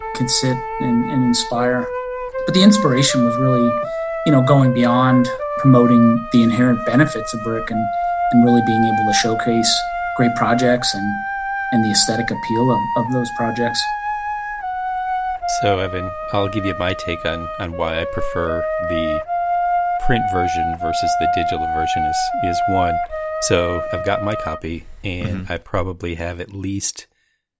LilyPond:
\new Staff \with { instrumentName = "flute" } { \time 4/4 \tempo 4 = 78 a'2 b'4 c''4 | d''4 e''4 c''4 d''4 | dis''2 f''4 g''4 | f''2 g''2 |
ais''4 gis''2 fis''4 | f''8 dis''2~ dis''8 cis''4 | dis''4 f''4 fis''4 f''4 | fis''4 f''4 dis''2 | }